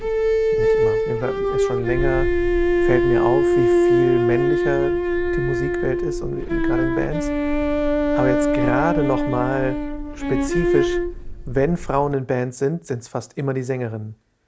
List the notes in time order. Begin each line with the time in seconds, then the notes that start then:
0.00 A4
1.21 G4
1.83 F4
6.48 E4
7.09 D4
10.19 C#4
10.49 F4